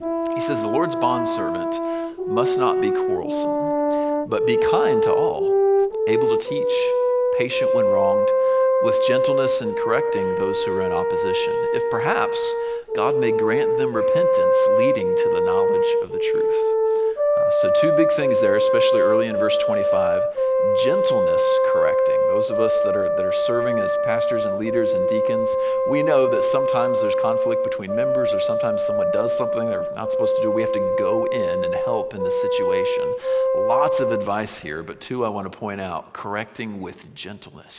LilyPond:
\new Staff \with { instrumentName = "horn" } { \time 4/4 \tempo 4 = 56 e'2 fis'4 d'4 | a'4 g'8 a'8 b'4 c''4~ | c''4 ais'2. | a'4 c''4 ais'4 a'4 |
d''4 c''4 d''4 c''4~ | c''4 d''2 c''4~ | c''2 d''2 | c''2 b'4 c''4 | }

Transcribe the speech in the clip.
He says, The Lord's bondservant must not be quarrelsome, but be kind to all, able to teach, patient when wronged, with gentleness in correcting those who are in opposition. If perhaps God may grant them repentance leading to the knowledge of the truth. Uh, so, two big things there, especially early in verse 25 gentleness correcting. Those of us that are, that are serving as pastors and leaders and deacons, we know that sometimes there's conflict between members, or sometimes someone does something they're not supposed to do. We have to go in and help in the situation. Lots of advice here, but two I want to point out correcting with gentleness.